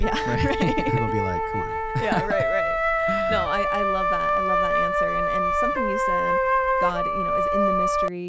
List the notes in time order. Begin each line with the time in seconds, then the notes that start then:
0.02 A4
2.29 E5
3.45 D5
5.75 C5
6.93 D5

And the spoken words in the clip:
Yeah. Right. People be like, come on. yeah, right, right. No, I, I love that. I love that answer. And and something you said, God, you know, is in the mystery.